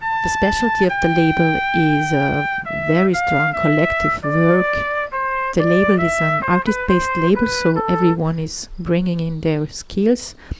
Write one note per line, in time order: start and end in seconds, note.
0.00 0.88 A5
0.88 2.64 G5
2.64 3.09 E5
3.12 3.53 F5
3.53 4.19 E5
4.22 5.11 D5
5.11 5.56 C5
5.58 5.97 D5
5.97 6.41 E5
6.41 6.63 C5
6.65 6.88 B4
6.88 7.32 C5
7.35 7.75 B4
7.75 8.20 A4